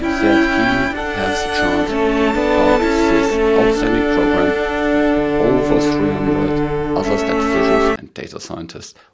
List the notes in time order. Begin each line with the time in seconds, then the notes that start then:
0.00 C#4 E4 G5
0.90 D4 A4 F#5
1.88 A3 C#4 A5
2.34 B3 D4
2.79 C#4 E4
3.29 A3 C#4
3.75 D4 F#5
5.16 D3
7.02 A3 C#4 E5
7.52 G4